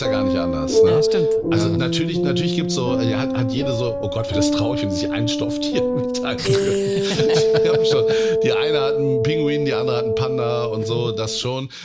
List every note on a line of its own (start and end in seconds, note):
0.02 0.71 C4
0.71 1.43 A3
1.44 2.13 E3
2.13 2.84 F3
2.85 3.57 C4
3.59 4.31 C#4
4.31 5.71 D4
5.71 6.43 B3
6.43 7.14 G3
7.14 11.43 A3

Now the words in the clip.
ja gar nicht anders. Ne? Ja, stimmt. Also ja. natürlich, natürlich gibt's so, hat, hat jede so, oh Gott, wäre das traurig, wenn sie sich ein Stofftier irgendwie teilen würden. schon. Die eine hat einen Pinguin, die andere hat einen Panda und so, das schon.